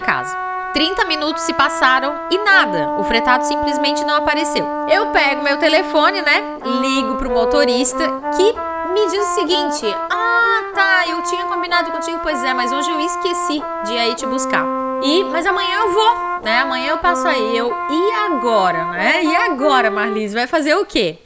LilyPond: \new Staff \with { instrumentName = "trombone" } { \time 4/4 \tempo 4 = 95 fis'2 e'2 | d'1~ | d'2~ d'8 c'4 b8~ | b8 c'8 d'8 e'4 f'8 d'8 e'8 |
f'8 g'8 e'8 f'4 e'4 f'8~ | f'4. e'4 c'4.~ | c'8 f'4. e'4 c'4 | f'2 dis'8 f'8 g'4 | }